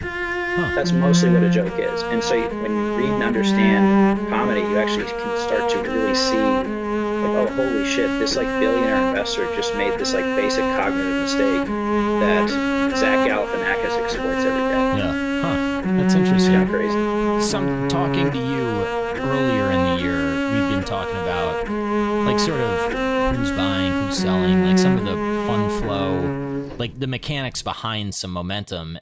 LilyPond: \new Staff \with { instrumentName = "cello" } { \time 4/4 \tempo 4 = 72 f'4 f4 ais4 gis4 | g4 gis4 ais4 c'4 | gis4 cis'4 c'4 ais4 | c'4 cis'4 gis4 cis'8 c'8 |
ais4 c'4 cis'4 fis4 | gis4 cis4 ais4 c'4 | cis'4 ais4 gis4 ais8 c'8 | cis'4 fis4 gis4 cis4 | }